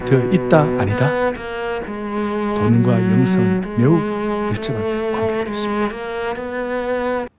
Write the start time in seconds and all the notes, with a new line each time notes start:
0.00 B2
0.89 B3
1.36 A#3
1.86 G#3
2.71 F#3
3.64 G#3
4.56 A3
5.46 G#3
5.90 A#3
6.36 B3